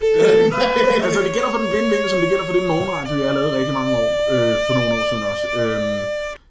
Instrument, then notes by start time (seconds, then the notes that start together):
violin
0.00 A4
0.51 B4
1.02 C#5
3.05 D5